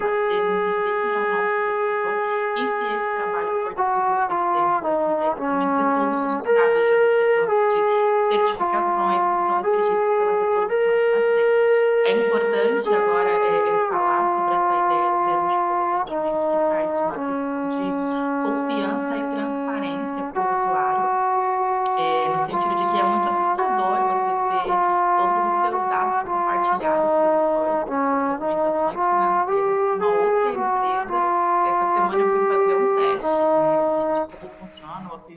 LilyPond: \new Staff \with { instrumentName = "trombone" } { \time 4/4 \tempo 4 = 56 gis'2.~ gis'8 fis'8 | f'8 dis'8 cis'4 ais'4 gis'4 | f'4 gis'4 ais'2 | gis'4 f'2 dis'4 |
cis'2. fis'4~ | fis'4 f'4 fis'4 f'4 | fis'8 f'8 dis'4 cis'8 dis'8 f'8 g'8 | gis'8 fis'8 f'4 g'4 dis'4 | }